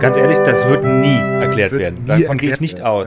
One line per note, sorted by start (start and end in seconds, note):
0.00 0.79 G3
0.00 0.80 B3
0.00 1.58 G4
0.00 0.82 D5
0.80 1.61 C3
0.80 1.59 G3
0.80 1.62 E5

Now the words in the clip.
Ganz ehrlich, das wird nie erklärt wird werden. Nie Davon gehe ich nicht werden, aus.